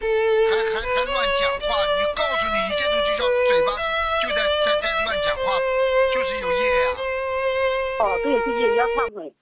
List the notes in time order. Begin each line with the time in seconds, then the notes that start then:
0.01 A4
0.82 B4
1.06 C#5
1.60 D5
2.16 E5
2.69 D5
3.19 B4
3.76 E5
4.29 D5
4.81 E5
5.10 D5
5.35 C5
6.41 B4
6.96 C5
8.04 A#4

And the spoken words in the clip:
还还还乱讲话？你告诉你，你这种就叫嘴巴就在在在乱讲话，就是有业呀、哦，这也是业也要忏悔。